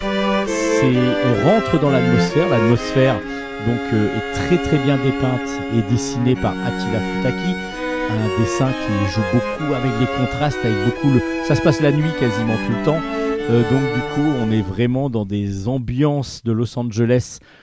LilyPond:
<<
  \new Staff \with { instrumentName = "violin" } { \time 4/4 \tempo 4 = 130 d''4 c''4 d''4 e''4 | f''4 cis''4 dis''4 f''4~ | f''1~ | f''4.~ f''16 fis''2~ fis''16~ |
fis''4.~ fis''16 ais''4 gis''4~ gis''16~ | gis''8. f''2 fis''4 gis''16~ | gis''2 fis''4 gis''8 e''8~ | e''4 fis''2. | }
  \new Staff \with { instrumentName = "violin" } { \time 4/4 b'4 a'4 g'2 | a'4 ais'4 gis'2~ | gis'1~ | gis'4.~ gis'16 ais'2~ ais'16~ |
ais'8. b'4 cis''4 dis''8 cis''8 c''16~ | c''8. cis''2 b'4~ b'16~ | b'1 | a'1 | }
  \new Staff \with { instrumentName = "viola" } { \time 4/4 g'4 e'4 d'4 c'4~ | c'4 f'4 dis'4 cis'4~ | cis'1~ | cis'1~ |
cis'8. dis'4 fis'8 f'8 dis'4 gis'16~ | gis'2~ gis'8. fis'4 e'16~ | e'2 d'2 | cis'4 d'2. | }
  \new Staff \with { instrumentName = "cello" } { \time 4/4 g4 a4 b4 c'4 | f4 ais4 c'4 cis'4~ | cis'1~ | cis'8. cis4 fis2~ fis16~ |
fis8. b4 ais4 c'4 ais16~ | ais16 gis8 cis'2 dis'4 e'16~ | e'2 b4 g4 | a4 d2. | }
>>